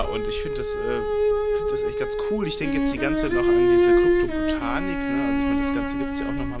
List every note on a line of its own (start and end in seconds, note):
0.02 2.62 G#4
2.62 2.95 C#4
2.97 3.30 D#4
3.30 4.28 F4
4.28 4.59 D#4
4.59 6.57 C#4